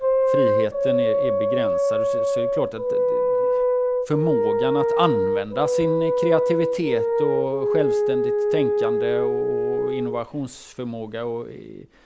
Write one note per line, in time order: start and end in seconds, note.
0.00 0.68 C5
0.71 2.75 C#5
2.76 4.09 B4
4.09 5.45 A#4
5.50 6.82 B4
6.82 7.49 A#4
7.49 10.22 G#4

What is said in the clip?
friheten är, är begränsad. Så, så är det klart att förmågan att använda sin kreativitet och självständigt tänkande och innovationsförmåga och eh,